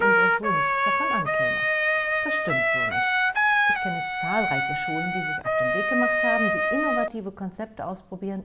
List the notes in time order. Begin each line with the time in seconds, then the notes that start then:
0.00 A#4
0.43 C#5
1.25 D#5
2.48 E5
2.91 F#5
3.34 G#5
3.75 F#5
5.44 D#5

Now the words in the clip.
unseren Schulen nichts davon ankäme. Das stimmt so nicht. Ich kenne zahlreiche Schulen, die sich auf den Weg gemacht haben, die innovative Konzepte ausprobieren